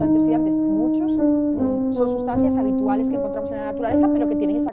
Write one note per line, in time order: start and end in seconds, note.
0.00 1.17 D#4
1.18 1.57 D4
1.58 1.94 C4
1.94 2.33 B3
2.34 3.10 C4
3.10 3.88 C#4
3.90 4.68 D4